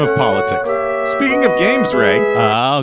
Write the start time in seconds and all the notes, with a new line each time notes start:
0.00 A3 C#4 C#5 F#5
0.31 F#4
0.63 A#3 G4 E5
1.27 B3 F#4 B4 D#5
1.91 G#3 G#4 E5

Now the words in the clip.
of politics. Speaking of games, Ray. Oh,